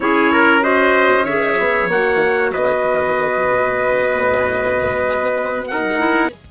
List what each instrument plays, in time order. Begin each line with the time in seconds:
0.00 bassoon C#4, clarinet E4, trumpet G#4 C#5
0.32 trumpet A#4
0.61 clarinet F#4, trumpet C5 D#5
1.24 clarinet G#4, trumpet C#5 E5
1.58 bassoon B3
1.88 bassoon A#3, clarinet F#4, trumpet F#5
2.52 bassoon B3, trumpet B4 D#5
5.67 bassoon D#4, trumpet A#4 F#5
5.98 clarinet E4